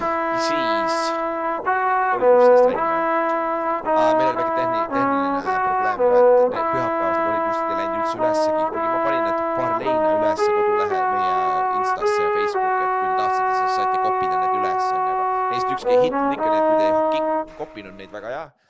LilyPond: \new Staff \with { instrumentName = "trombone" } { \time 4/4 \tempo 4 = 110 e'2. fis'4 | b4 e'2 dis'4 | e'4 cis'4 fis'4 b4 | e'2. dis'4 |
e'2 dis'4 gis'4 | fis'2 gis'4 fis'4~ | fis'1~ | fis'4 b8 cis'8 dis'2 | }